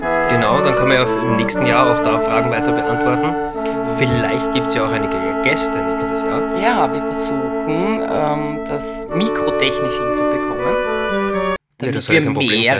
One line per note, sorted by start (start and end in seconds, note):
0.00 0.48 E3
0.00 0.51 B3
0.00 0.50 G#4
0.00 0.46 E5
0.46 0.73 F#3
0.46 1.01 F#4
0.46 0.76 A4
0.46 0.97 D5
0.76 0.99 G#3
0.76 0.99 B4
0.99 1.24 A3
0.99 1.50 E4
0.99 10.57 A4
0.99 1.50 C#5
1.26 1.51 G3
1.50 1.77 F#3
1.50 2.24 D4
1.50 2.03 D5
1.77 2.01 D3
2.01 2.50 A3
2.01 2.52 E5
2.24 2.49 C#4
2.50 3.51 D3
2.50 3.51 D4
2.50 3.53 F#5
3.53 9.07 A3
3.53 9.07 C#4
3.53 9.08 E5
9.07 10.05 D3
9.07 11.09 F#4
9.07 11.56 D5
10.05 10.56 D4
10.58 10.84 B3
10.58 11.33 B4
10.84 11.09 A3
11.09 11.32 G3
11.09 11.56 G4
11.32 11.56 F#3
11.32 11.56 C#5